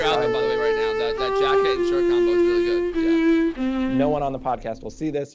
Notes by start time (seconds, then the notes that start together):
0.00 A4
1.17 G4
1.75 F4
2.94 E4
3.56 C4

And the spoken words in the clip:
just outfit, by the way, right now. That that jacket and shirt combo is really good. Yeah. No one on the podcast will see this,